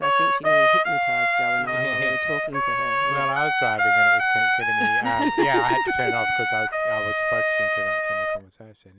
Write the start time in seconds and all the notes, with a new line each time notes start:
0.01 C#5
0.43 D#5
0.84 F5
1.66 D#5
2.53 C#5
3.35 F#5
3.78 F5
4.19 F#5
4.60 G#5
5.04 A#5
5.87 F#5
6.71 D#5